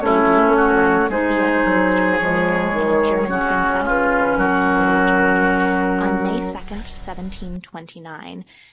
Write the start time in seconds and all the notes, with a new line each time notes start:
0.00 A3 C#4 E4 C#5
0.56 F#4
1.08 G#3 D#4 G#4 C5
1.64 F#3
2.17 F3 G#3 C#5
2.72 D#3
3.27 C#3 C#4 F#4
3.85 F4 B4
4.37 F#3 F#4 A#4